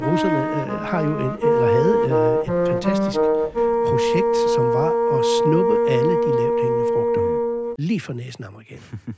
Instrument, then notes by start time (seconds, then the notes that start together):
bassoon
0.00 D#4
0.66 G#3
1.41 A#3
2.08 D#3
2.46 F3
2.82 G3
3.12 D#3
3.54 A#3